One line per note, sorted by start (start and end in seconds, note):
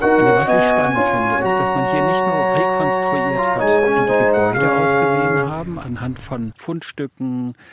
0.00 0.23 D#4
0.00 0.94 F#4
0.00 0.44 A#4
0.00 0.48 F#5
0.23 0.47 C#4
0.44 0.95 B3
0.44 0.92 D#5
0.44 1.44 G#5
0.94 1.43 C#4
0.94 1.41 F4
0.94 4.06 C#5
1.41 3.59 F#3
1.41 3.33 F#4
1.41 3.60 A#5
3.37 3.57 F4
3.57 4.56 G#3
3.57 3.81 D#4
3.57 4.32 G#5
3.85 4.08 C#4
4.06 4.56 D#4
4.06 4.54 C5
4.32 4.53 F#5
4.53 5.52 C#3
4.53 5.52 C#4
4.53 5.51 G#4
4.53 5.49 F5